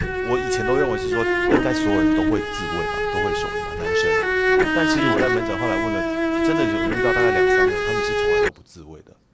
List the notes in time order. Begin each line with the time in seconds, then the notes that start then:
0.02 F#4
1.12 F4
1.57 D#4
2.32 G#4
3.85 A4
4.22 F#4
4.63 D#4
4.98 E4
5.21 F#4
5.37 E4
6.93 F#4
7.68 G#4